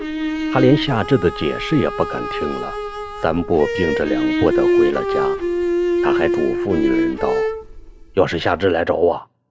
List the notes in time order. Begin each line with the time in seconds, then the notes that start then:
0.00 D#4
0.86 G#4
3.59 A#4
4.03 D#4
4.48 F4
4.94 G4
5.39 F4
6.69 E4
7.18 A4